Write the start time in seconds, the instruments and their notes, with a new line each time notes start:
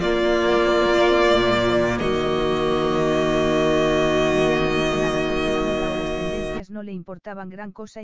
0.00 cello A#3, viola A#3, violin F4 D5
1.34 cello A#2
1.98 cello D#3, violin F#4 D#5